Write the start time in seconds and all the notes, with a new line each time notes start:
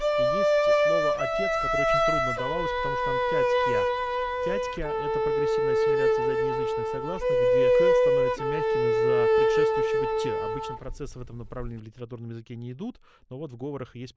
0.00 D5
1.18 E5
2.37 B4
4.82 A4
7.20 B4
8.37 A4